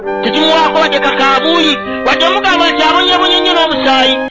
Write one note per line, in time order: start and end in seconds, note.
0.00 1.84 G3
0.00 1.25 D4
0.00 1.84 B4
0.00 1.24 G5
1.24 2.46 G4
1.24 1.84 D5
1.84 2.46 C4
1.84 2.45 C5
1.84 2.45 D#5
2.46 3.09 D4
2.46 3.07 F4
2.46 3.69 A#4
2.46 3.06 F5
3.06 4.28 D#4
3.06 3.71 D#4
3.06 3.67 G5
3.69 4.28 C4
3.69 4.28 C5
3.69 4.28 G#5